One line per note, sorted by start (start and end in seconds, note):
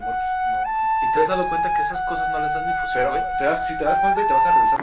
0.00 0.64 F#5
0.64 1.28 A5
1.28 1.92 G#5
1.92 3.84 F#5
3.84 4.14 G5
4.14 4.76 A5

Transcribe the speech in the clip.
muertos. No, man. ¿Y te has dado cuenta que esas cosas no les dan difusión, Pero güey? te das, si te das cuenta y te vas a revisar